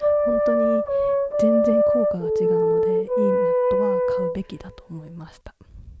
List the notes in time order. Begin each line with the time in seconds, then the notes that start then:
0.00 D5
0.86 C#5
1.31 D5
2.20 A4
3.07 B4